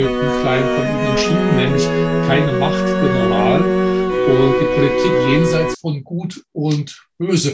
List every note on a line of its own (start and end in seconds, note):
0.00 0.41 B3
0.00 2.46 B3
0.00 0.85 F#4
0.00 1.66 D#5
0.41 0.82 A#3
0.85 1.25 G#3
0.85 2.49 G#4
1.25 1.66 F#3
1.68 2.49 E3
1.68 4.09 C#5
2.46 4.11 F#3
2.46 4.10 A#3
2.46 5.75 F#4
4.09 5.75 B2
4.09 5.75 D#4
4.09 5.74 B4